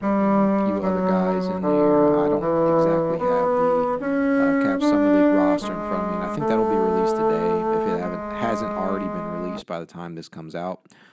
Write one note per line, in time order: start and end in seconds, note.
0.01 0.80 G3
0.80 1.60 F#3
1.61 2.40 D3
2.40 3.18 E3
3.18 3.98 B3
4.00 4.79 C#4
4.79 5.59 D4
5.61 6.38 G#3
6.38 7.98 A3
8.00 9.60 G#3